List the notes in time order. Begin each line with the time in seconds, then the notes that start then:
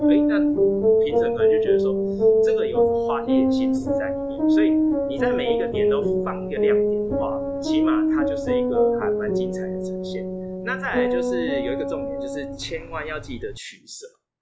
0.00 D4
0.56 G3
0.81 A3
1.12 A#3
1.38 A3
1.65 G3
2.18 A3
2.74 A#3
3.27 C4
3.85 C#4
4.38 D#4
4.90 C#4
5.18 B3
5.45 A#3
5.72 G#3
6.02 F#3
6.55 G#3
7.10 C#4
7.64 D#4
8.18 C#4
8.46 B3
8.73 A#3
9.00 G#3
9.28 F#3
10.93 B3
11.47 C#4